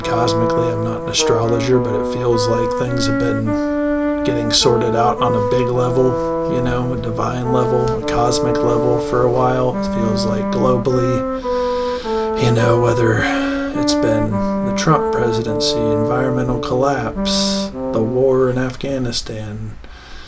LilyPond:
\new Staff \with { instrumentName = "bassoon" } { \time 4/4 \tempo 4 = 105 e2 dis8 cis8 b,4 | b4 cis'4 d'2 | a4 b4 e2~ | e4 a4 d2~ |
d4 g2 c'4 | b4 a4 b4 cis'4 | d'4 g4 a4 d4~ | d2 g4 c4 | }